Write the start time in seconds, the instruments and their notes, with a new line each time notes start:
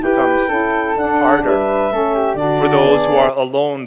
0.00 tuba E4, saxophone G4, flute B4, clarinet G5
0.48 tuba C#4, saxophone E4, flute A4
0.96 tuba D4, saxophone D4, clarinet F#5
1.44 tuba G3, flute B4, clarinet E5
1.90 tuba A3, saxophone C#4, flute A4
2.14 flute G4
2.35 tuba D3, saxophone D4, flute F#4, clarinet D5
2.83 tuba B3, flute G#4